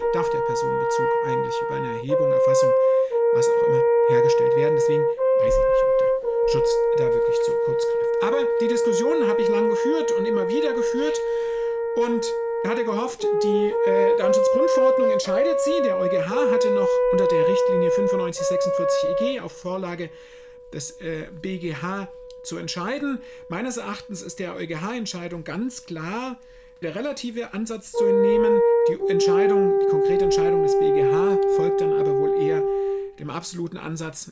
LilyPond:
\new Staff \with { instrumentName = "horn" } { \time 4/4 \tempo 4 = 58 ais'2 c''4 ais'4~ | ais'4 c''4 ais'2~ | ais'1~ | ais'8. gis'8 ais'8 c''4 cis''4 b'16~ |
b'4.~ b'16 cis''4 b'4~ b'16~ | b'1~ | b'2. ais'4 | g'1 | }